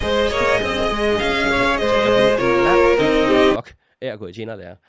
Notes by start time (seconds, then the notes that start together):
0.00 G#3 G#4 C5 D#5
0.30 A#3 C#5
0.60 C4 D#5
0.90 G#3
1.18 C#4 F5
1.50 C#5
1.77 G#3 C5 D#5
2.37 A#3 F4 A#4 C#5
2.97 C4 D#4 D#5
3.27 G4